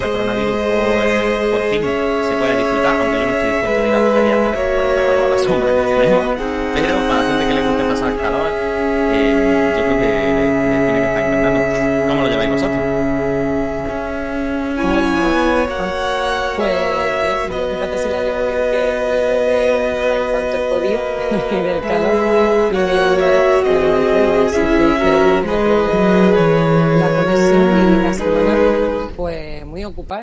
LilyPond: <<
  \new Staff \with { instrumentName = "violin" } { \time 4/4 \tempo 4 = 66 dis''2 e''2~ | e''2 dis''4 fis''4~ | fis''4 e''2.~ | e''1~ |
e''16 gis''4 fis''4 e''4 dis''8.~ | dis''1 | e''4 fis''8 e''8 dis''4 e''4 | dis''4 cis''2 b'4 | }
  \new Staff \with { instrumentName = "violin" } { \time 4/4 c''2 cis''2 | b'4 cis''4 b'4 gis'4~ | gis'1~ | gis'1~ |
gis'16 cis''2. b'8.~ | b'1~ | b'4 cis''4 gis'4. ais'8 | b'2 ais'4 gis'4 | }
  \new Staff \with { instrumentName = "viola" } { \time 4/4 gis'1~ | gis'4 fis'2 dis'4~ | dis'4 cis'2.~ | cis'1~ |
cis'16 e'4 fis'2~ fis'8.~ | fis'1 | gis'4 fis'2 e'8 fis'8 | gis'2 fis'8 e'8 dis'4 | }
  \new Staff \with { instrumentName = "cello" } { \time 4/4 gis2 cis'2 | gis4 ais4 b4 c'4~ | c'4 cis'2 cis4~ | cis2.~ cis16 cis'8.~ |
cis'8. b8 ais2 b8.~ | b2. ais4 | gis4 ais4 c'4 cis'4 | gis8 fis8 e4 fis4 gis4 | }
>>